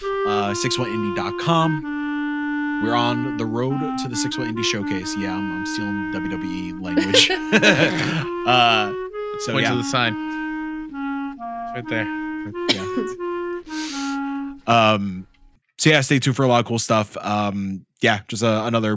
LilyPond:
\new Staff \with { instrumentName = "clarinet" } { \time 4/4 \tempo 4 = 132 g'4 f'2~ f'8 dis'8 | d'1 | c'4 d'8 dis'8 f'8 d'8 dis'4~ | dis'2. d'4 |
dis'2 f'4 fis'4 | gis'4 cis'4 dis'2 | cis'4 ais4 dis'4. f'8 | fis'4 f'4 dis'8 cis'4. | }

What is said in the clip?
Uh, 61indie.com. We're on the road to the Six One Indie Showcase. Yeah, I'm, I'm stealing WWE language. uh, Let's So, point yeah. to the sign. It's right there. yeah. um so yeah stay tuned for a lot of cool stuff um yeah just a, another